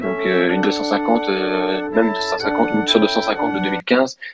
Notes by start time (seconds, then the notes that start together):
0.00 A3 C#4 A4 E5
0.47 D4 F#5
1.91 C#4 E4 A5
2.40 D4 F#5
2.87 C#4 E4 G5
3.34 D4 F#5
3.60 B4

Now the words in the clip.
Donc euh, une 250, euh, même 250, une sur 250 de 2015